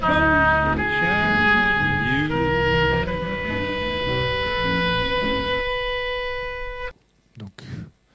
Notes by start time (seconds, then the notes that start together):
0.01 D#4
0.76 G#4
2.29 A#4
3.06 B4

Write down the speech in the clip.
ghost of a chance with you. Donc,